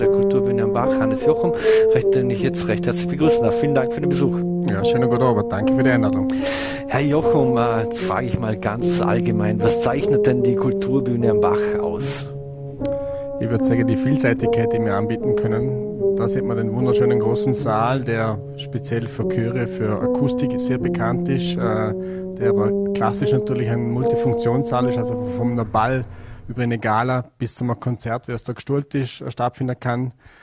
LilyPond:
\new Staff \with { instrumentName = "tuba" } { \time 4/4 \tempo 4 = 75 g4 c'8 ais8 a8 g8 f4 | ais4 f4 ais4 c'4 | cis'4 ais4 fis4 f4 | ais8 gis8 g4 gis4 cis4 |
cis'4 c'4 ais4 gis4 | g4 gis4 cis2 | fis4 b4 f4 fis4 | g4 gis4 ais4 b4 | }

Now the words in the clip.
der Kulturbühne am Bach, Hannes Jochum, recht, den ich jetzt recht herzlich begrüßen darf. Vielen Dank für den Besuch. Ja, schöner guten Abend. Danke für die Einladung. Herr Jochum, äh, jetzt frage ich mal ganz allgemein, was zeichnet denn die Kulturbühne am Bach aus? Ich würde sagen, die Vielseitigkeit, die wir anbieten können. Da sieht man den wunderschönen großen Saal, der speziell für Chöre, für Akustik sehr bekannt ist, äh, der aber klassisch natürlich ein Multifunktionssaal ist, also vom Ball über eine Gala bis zum Konzert, wie es da gestuhlt ist, äh, stattfinden kann.